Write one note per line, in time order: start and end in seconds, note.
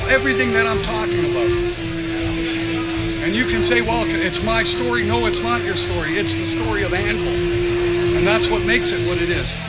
0.00 0.86 G4
0.88 1.74 F4
1.76 3.42 E4
3.42 3.85 F4
3.89 4.30 E4
4.30 6.01 F4
6.04 6.87 E4
6.87 9.44 F4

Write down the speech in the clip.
everything that I'm talking about. And you can say, well, it's my story. No, it's not your story. It's the story of Anvil. And that's what makes it what it is.